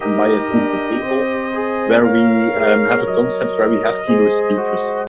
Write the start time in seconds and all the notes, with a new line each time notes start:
0.00 D#4 G4 A#4 D#5
0.51 D4
1.00 C4 C5
1.53 G#4
2.02 A#3 A#4 C#5 F5
2.54 G#3
3.06 F#3 D#5
4.06 G#3 G#4 C5
4.56 F#4